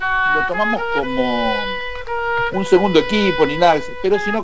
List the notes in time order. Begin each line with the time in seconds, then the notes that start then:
0.00 F#4
0.52 G#4
0.77 A#4
1.01 B4
2.07 A#4
2.52 B4
4.12 G#4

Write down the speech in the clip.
lo tomamos como un segundo equipo ni nada, pero sino